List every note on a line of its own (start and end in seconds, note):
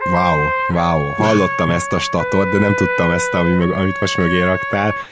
0.00 0.71 C5
0.75 2.17 C#5
2.17 3.60 B4
3.60 5.03 C#5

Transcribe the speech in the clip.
Wow, wow, hallottam ezt a statot, de nem tudtam ezt, amit most mögé raktál.